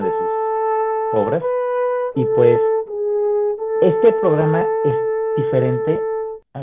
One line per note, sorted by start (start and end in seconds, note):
0.00 1.40 A4
1.40 2.11 B4
2.15 2.86 A4
2.86 3.57 G#4
3.57 6.43 A4